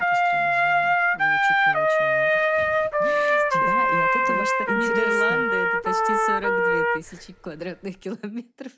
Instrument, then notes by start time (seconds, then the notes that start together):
trumpet
0.00 F5
1.18 G5
1.74 D#5
2.92 D5
3.50 C5
4.67 A#4
5.84 A4
6.43 A#4